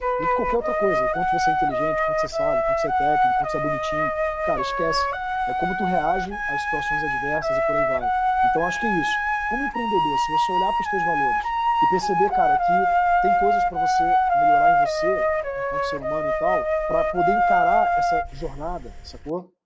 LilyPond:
\new Staff \with { instrumentName = "flute" } { \time 4/4 \tempo 4 = 105 b'4 dis''4 fis''4 dis''4 | e''4 fis''4 dis''2 | cis''4 fis''2 gis''4~ | gis''4 e''4 fis''4 gis''4~ |
gis''4 ais''2 gis''4 | ais''4 gis''8 fis''8 f''2 | fis''4 f''4 dis''4 cis''4 | dis''2 f''2 | }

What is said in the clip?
do que qualquer outra coisa. O quanto você é inteligente, o quanto você sabe, o quanto você é técnico, o quanto você é bonitinho. Cara, esquece. É como tu reage às situações adversas e por aí vai. Então acho que é isso. Como empreendedor, se você olhar para os teus valores e perceber, cara, que tem coisas para você melhorar em você, enquanto ser humano e tal, para poder encarar essa jornada, sacou?